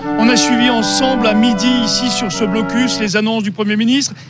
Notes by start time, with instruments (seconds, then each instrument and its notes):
0.00 clarinet D4, bassoon D4, oboe A4, flute F#5
0.77 bassoon G3, oboe B4, flute G5
1.16 flute F#5
1.54 clarinet C#4, flute E5
1.94 clarinet B3
2.32 bassoon F#3, clarinet C#4, oboe A#4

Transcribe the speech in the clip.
on a suivi ensemble à midi ici sur ce blocus les annonces du Premier ministre